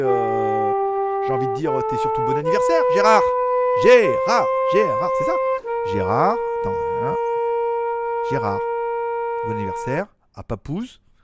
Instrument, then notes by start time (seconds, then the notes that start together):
saxophone
0.00 G4
1.62 A4
2.42 B4
4.00 C5
5.63 A#4